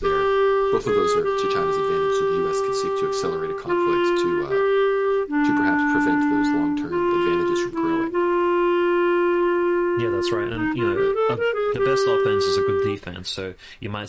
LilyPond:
\new Staff \with { instrumentName = "clarinet" } { \time 4/4 \tempo 4 = 148 g'2 gis'4 g'4~ | g'1~ | g'4 f'2 g'4~ | g'4 d'2.~ |
d'4 f'2 e'4 | f'1~ | f'2 dis'8 f'8 g'8 a'8 | ais'8 gis'8 g'2. | }